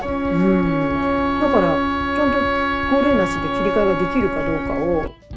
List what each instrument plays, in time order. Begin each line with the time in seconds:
0.00 bassoon C#4, clarinet F4, oboe C#5, flute G#5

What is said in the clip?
うん。だからちゃんと高齢なしで切り替えができるかどうかを